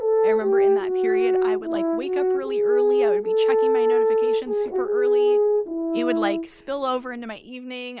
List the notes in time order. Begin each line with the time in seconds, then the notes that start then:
0.00 A4
0.41 G4
0.79 F#4
1.61 E4
2.01 F#4
2.43 G#4
3.22 A4
4.46 G#4
4.71 F#4
4.84 G#4
5.66 E4